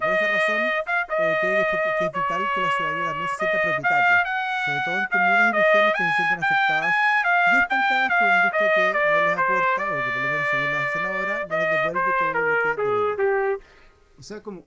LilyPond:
\new Staff \with { instrumentName = "trumpet" } { \time 4/4 \tempo 4 = 141 dis''2 f''8 dis''4.~ | dis''4 cis''2. | dis''4 f''4 fis''2 | f''4 dis''4 gis''4 g''4 |
gis''4 f''4 g''4 f''4 | dis''4 d''4 c''4 d''4~ | d''2. dis''4 | c''4 ais'4 gis'4 g'4 | }